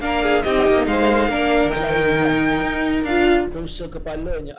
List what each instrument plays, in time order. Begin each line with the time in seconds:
0.00 cello A#3, viola D4, violin A#4 F5
0.22 violin G#4
0.42 cello C4, viola D#4, violin G4 D#5
0.68 cello A#3
0.86 cello G#3, violin C5 F5
1.29 cello A#3, viola D4, violin A#4
1.70 cello D#3, viola D#4, violin G5
2.61 cello D#4
3.03 cello D4, viola F4, violin F5